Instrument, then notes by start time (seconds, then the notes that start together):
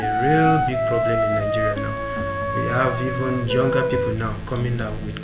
flute
0.00 F#5
0.70 E5
1.39 D#5
1.74 C#5
3.47 B4